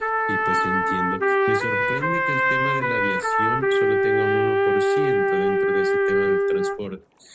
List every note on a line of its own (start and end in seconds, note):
0.00 1.20 A4
1.21 1.59 G4
1.59 1.99 B4
2.01 2.81 C5
2.81 3.21 B4
3.23 3.61 A4
3.61 6.81 G4